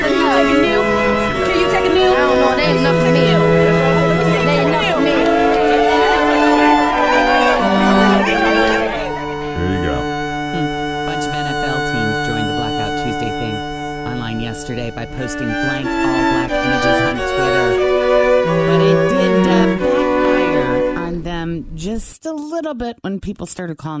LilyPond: <<
  \new Staff \with { instrumentName = "violin" } { \time 4/4 \tempo 4 = 91 e''2. dis''4 | e''1~ | e''8 fis''4 a''4 g''4 fis''8~ | fis''8 g''4 fis''2~ fis''8~ |
fis''1~ | fis''2.~ fis''8 g''8 | a''4 g''4 fis''4 d''4 | cis''2 b'2 | }
  \new Staff \with { instrumentName = "violin" } { \time 4/4 cis''4 b'4 cis''4 b'4~ | b'2.~ b'8 a'8~ | a'2~ a'8 b'8 cis''8 d''8~ | d''8 cis''4 a'2~ a'8~ |
a'1~ | a'1~ | a'4 d''4 cis''4 b'4~ | b'4 ais'4 fis'2 | }
  \new Staff \with { instrumentName = "viola" } { \time 4/4 gis'2 fis'2 | gis'2.~ gis'8 e'8~ | e'8 d'2. b8~ | b8 e'4 d'2~ d'8~ |
d'1~ | d'1 | e'4 d'8 e'8 fis'2 | g'4 fis'8 e'8 d'2 | }
  \new Staff \with { instrumentName = "cello" } { \time 4/4 cis'4 gis4 ais4 b4 | e2.~ e8 cis'8~ | cis'8 d'2 b4 g8~ | g8 a4 d2~ d8~ |
d1~ | d2. d'4 | cis'4 b4 ais4 b4 | e4 fis4 b2 | }
>>